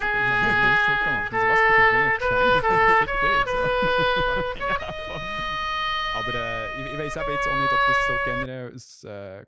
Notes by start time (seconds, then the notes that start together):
0.00 G#4
1.32 A4
2.20 B4
2.62 A4
3.06 C#5
3.46 B4
4.59 C#5
4.78 D#5
7.18 C#5